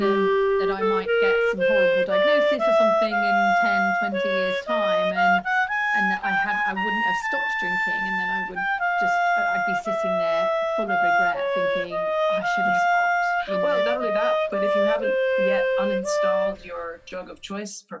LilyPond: \new Staff \with { instrumentName = "clarinet" } { \time 4/4 \tempo 4 = 116 g'4. a'8 ais'4 c''4 | d''4 e''4 f''2 | cis''4 dis''4 f''8 fis''8 gis''4 | g''8 gis''8 ais''4 a''2~ |
a''8 g''8 f''2 e''4~ | e''4 f''4 cis''4 dis''4 | f''2 d''4 dis''4 | d''4 c''2 d''4 | }